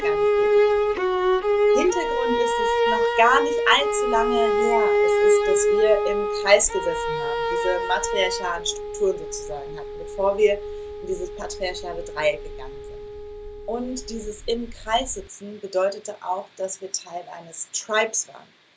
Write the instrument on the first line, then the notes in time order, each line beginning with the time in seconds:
violin
0.00 G#4
0.97 F#4
1.42 G#4
1.89 A#4
3.77 G#4
6.68 A#4
8.56 G#4